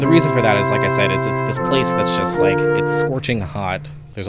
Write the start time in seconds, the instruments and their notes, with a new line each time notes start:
0.00 tuba C3, trombone E4, horn G4, trumpet C5
1.54 tuba F3, trombone C4, horn F4, trumpet A4
2.33 tuba D3, trombone A#3, trumpet A#4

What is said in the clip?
the reason for that is, like I said, it's it's this place that's just like it's scorching hot. There's